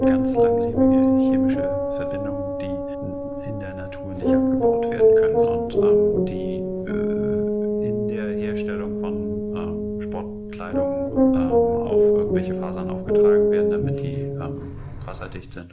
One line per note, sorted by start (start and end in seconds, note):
0.00 0.35 C4
0.35 0.73 A#3
0.76 1.52 C4
1.52 4.22 C#4
4.24 4.60 C4
4.60 4.98 A#3
4.98 5.34 A3
5.34 5.72 A#3
5.75 6.13 G#3
6.15 6.88 F#3
6.88 10.72 G#3
10.72 11.11 C#4
11.15 11.50 C4
11.50 11.88 A#3
11.88 12.27 G#3
12.29 13.06 F#3
13.07 13.81 G#3
13.81 14.58 C#3